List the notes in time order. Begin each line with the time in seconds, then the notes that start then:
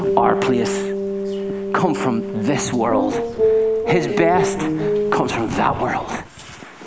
0.00 G3
2.89 C4
3.11 A#3
3.36 A3
3.84 A#3
4.08 G#3
4.33 G3
4.56 D#3
4.78 G#3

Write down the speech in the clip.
our place, come from this world. His best comes from that world.